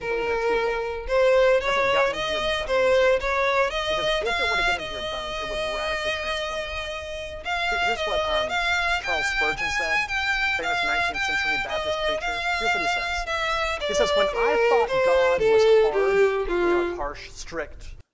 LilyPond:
\new Staff \with { instrumentName = "violin" } { \time 4/4 \tempo 4 = 113 ais'2 c''4 cis''4 | dis''4 c''4 cis''4 dis''4 | f''4 dis''2.~ | dis''2 f''4 dis''4 |
f''4 g''4 gis''4 g''4 | f''4 g''4 dis''4 f''4~ | f''4 e''4 d''4 ais'4 | c''4 a'4 g'4 f'4 | }